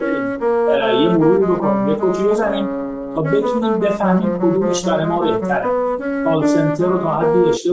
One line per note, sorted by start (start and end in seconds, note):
0.00 0.39 C#4
0.39 0.79 A#3
0.79 1.19 A3
1.20 1.40 A#3
1.40 1.60 G#3
1.60 1.98 G3
1.98 2.38 G#3
2.41 3.21 C#3
3.23 3.41 C#4
3.41 3.60 B3
3.60 3.78 A3
3.78 3.98 G#3
4.01 4.21 F#3
4.21 4.38 F3
4.38 4.58 F#3
4.59 4.79 F3
4.82 5.01 F#3
5.01 5.19 G#3
5.19 5.39 A3
5.40 5.60 F#3
5.61 5.98 B3
5.98 6.38 C#4
6.39 6.78 D4
6.78 7.18 G#3
7.19 7.57 A#3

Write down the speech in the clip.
بریم یه مروری بکنیم یه توکی بزنیم تا بتونیم بفهمیم کدومش برای ما بهتره. کال سنتر رو تا حدی داشته